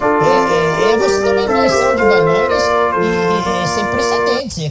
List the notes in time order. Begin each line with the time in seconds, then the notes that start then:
0.00 D4 F4 A4 D5
0.25 C4
0.48 A#3 A#4
0.77 A3
0.98 G3 G4
1.22 A#4 D5
1.47 C4 A4 C5 E5
1.69 A#3 G4
1.97 A3 F4 F5
2.25 E5
2.47 A#3 D5
2.70 A#4
2.92 F3 A4 C5
3.44 A#3 A#4 D5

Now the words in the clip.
É, é, é você ter uma inversão de valores e, e é sem precedentes, é